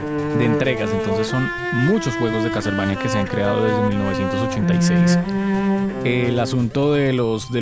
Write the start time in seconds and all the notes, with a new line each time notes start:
0.00 D3
0.64 A3
1.28 F4
1.94 E4
2.61 D4
2.93 C4
3.27 B3
3.92 C4
4.60 F3
5.23 G3
5.92 C3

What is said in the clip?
de entregas. Entonces son muchos juegos de Castlevania que se han creado desde 1986. El asunto de los, de